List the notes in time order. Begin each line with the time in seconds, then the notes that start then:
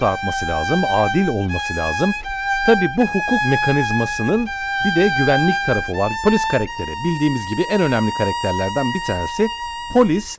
0.00 G5
1.48 G#5
2.24 G5
2.98 G#5
4.45 G5
5.93 A5
6.66 A#5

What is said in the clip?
dağıtması lazım, adil olması lazım. Tabi bu hukuk mekanizmasının bir de güvenlik tarafı var. Polis karakteri bildiğimiz gibi en önemli karakterlerden bir tanesi. Polis